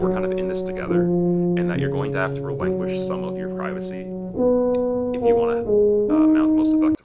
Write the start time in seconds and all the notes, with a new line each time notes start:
0.00 F#3
0.88 F3
1.74 C#3
2.60 F#3
4.37 B3
5.21 A#3
5.66 G#3
6.08 D#4